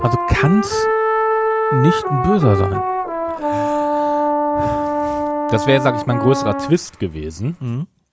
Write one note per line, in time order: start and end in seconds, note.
0.00 0.34 F4
0.35 0.68 G4
0.69 2.03 A4
2.03 2.37 F#4
2.39 2.73 G4
2.73 3.06 F#4
3.06 3.39 E4
3.39 6.06 D4
6.06 6.74 C#4